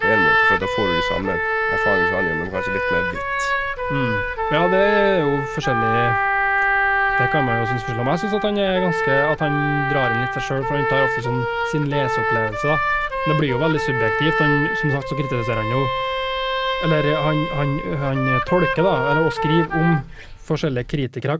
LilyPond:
\new Staff \with { instrumentName = "oboe" } { \time 4/4 \tempo 4 = 96 a'4 b'4 a'2 | b'4 cis''4 b'4 a'4~ | a'4 g'2.~ | g'2 a'4 g'4~ |
g'4 a'4 ais'4 a'4 | d''4 c''8 ais'8 a'2 | c''1~ | c''4 d''8 c''8 ais'4 a'8 g'8 | }